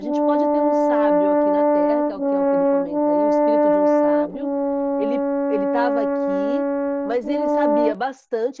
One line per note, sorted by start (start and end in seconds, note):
0.00 2.14 D4
2.14 2.85 C#4
2.85 4.29 D4
4.32 7.21 C#4
7.23 7.95 D4